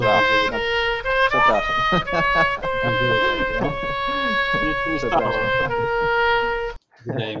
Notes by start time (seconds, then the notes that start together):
0.01 C5
0.51 A#4
1.04 C5
1.30 D5
1.53 D#5
2.05 C#5
2.62 C5
3.62 C#5
5.19 C5
5.69 A#4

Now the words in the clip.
zgodnie A. z jego... No, przepraszam. Dziękuję bardzo. Nic nie stało. Wydaje